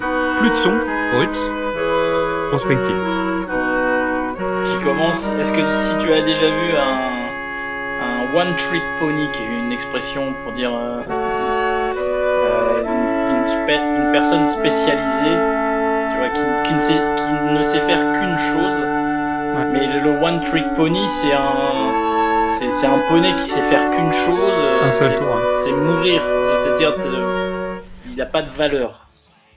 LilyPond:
<<
  \new Staff \with { instrumentName = "flute" } { \time 4/4 \tempo 4 = 69 b'2 cis''2 | b'4 cis''4 dis''4 c''4 | cis''1~ | cis''8. fis''4 d''4 e''4 fis''16~ |
fis''8. e''2 fis''4~ fis''16~ | fis''1 | gis''4 a''4 gis''4 fis''4 | e''4 d''8 cis''8 d''4 cis''4 | }
  \new Staff \with { instrumentName = "oboe" } { \time 4/4 fis'4 gis'8 b'4. ais'4 | fis'4 ais'8 gis'8 ais'4 gis'4~ | gis'1~ | gis'8. cis''4 b'4 a'4~ a'16~ |
a'1~ | a'1 | b'4 cis''4 b'4 a'8 b'8 | cis''4 b'8 ais'8 b'4 ais'4 | }
  \new Staff \with { instrumentName = "clarinet" } { \time 4/4 dis'2 gis'4 fis'8 e'8 | dis'4 fis'8 e'8 dis'2 | f'1~ | f'8. fis'2 e'4 d'16~ |
d'8. cis'2 d'4~ d'16~ | d'1~ | d'4 e'4 d'8 e'8 fis'4~ | fis'1 | }
  \new Staff \with { instrumentName = "bassoon" } { \time 4/4 b8 ais8 gis4 e4 fis4 | b,4 fis4 g4 gis4 | cis1~ | cis8. a4 b4 cis'4 d'16~ |
d'8. a2 d4~ d16~ | d2. d'8 cis'8 | b4 a4 b8 cis'8 d'4 | ais4 b4 b,4 fis4 | }
>>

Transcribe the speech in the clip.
plus de son, brut, Bruce Springsteen. Qui commence. Est-ce que si tu as déjà vu un, un one trick pony, qui est une expression pour dire euh, euh, une, une, spé- une personne spécialisée, tu vois, qui, qui ne, sait, qui ne sait faire qu'une chose. Ouais. Mais le one trick pony, c'est un. C'est c'est un poney qui sait faire qu'une chose. euh, Un seul c'est- tour. C'est mourir. C'est-à-dire, t'es- il n'a pas de valeur.